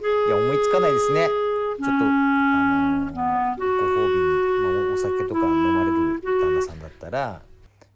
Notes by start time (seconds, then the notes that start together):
0.00 G#4
1.78 C#4
3.12 B3
3.57 F#4
5.30 E4
6.22 F#4